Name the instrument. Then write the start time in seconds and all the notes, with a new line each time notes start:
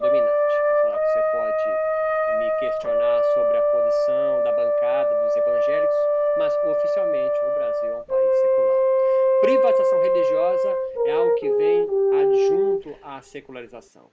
horn
0.00 D5
0.93 D#5
2.84 D5
8.09 C5
10.95 A#4
11.41 G#4
11.87 G4